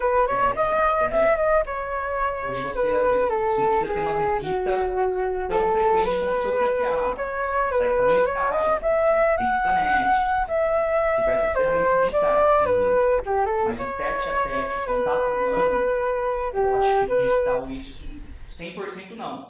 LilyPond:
\new Staff \with { instrumentName = "flute" } { \time 4/4 \tempo 4 = 109 b'8 cis''8 dis''4 e''8 dis''8 cis''4~ | cis''4 b'4 a'4 gis'4 | fis'2 a'4 b'4~ | b'4 cis''4 b'4 cis''8 dis''8 |
e''4 fis''2 e''4~ | e''4 c''4 d''4 b'4 | g'8 a'8 cis''2 b'4~ | b'2 g'4 b'4 | }